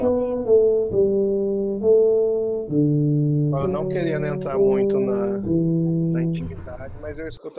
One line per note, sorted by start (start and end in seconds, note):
0.00 0.45 B3
0.45 0.90 A3
0.91 1.81 G3
1.81 2.68 A3
2.68 3.59 D3
3.60 4.51 F#3
4.52 5.43 G3
5.45 6.36 E3